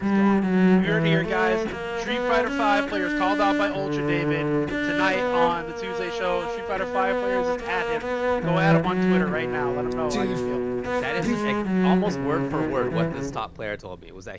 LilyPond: \new Staff \with { instrumentName = "cello" } { \time 4/4 \tempo 4 = 144 g4 fis4 e4 a4 | ais4 b4 cis'4 d'4~ | d'4 d2~ d16 d'8.~ | d'16 b4 ais2~ ais8.~ |
ais16 b2 ais4 b8.~ | b16 e4 fis4 b,4.~ b,16~ | b,2 b8 ais8 gis4 | fis4 cis4 dis8 b,8 e8 cis8 | }